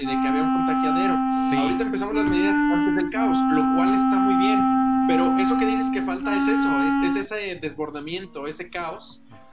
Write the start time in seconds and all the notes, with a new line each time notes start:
0.00 C4
2.09 D4
3.11 C4
6.20 C#4